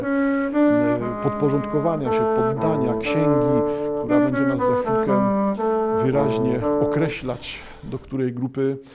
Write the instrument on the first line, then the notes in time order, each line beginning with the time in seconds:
bassoon
0.00 C#4
0.51 D4
0.99 G#3
2.04 A3
2.55 A2
3.03 D3
4.07 D4
4.31 C#4
4.58 B3
4.84 A3
5.06 G3
5.56 A3
6.11 A2
6.60 D3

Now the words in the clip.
E, podporządkowania się, poddania, księgi, która będzie nas za chwilkę wyraźnie określać, do której grupy